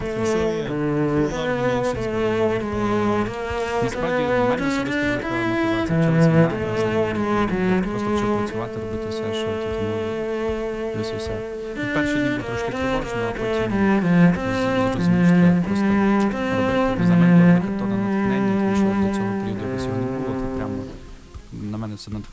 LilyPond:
\new Staff \with { instrumentName = "cello" } { \time 4/4 \tempo 4 = 92 a4 d4 b4 a4 | gis4 ais4 b4 cis'8 d'8 | e'4 e4 a4 gis8 fis8 | gis4 a2.~ |
a2 d'4 ais8 c'8 | ais8 a8 g8 f8 c'4 f4 | g4 c'4 f4 g4~ | g2 c2 | }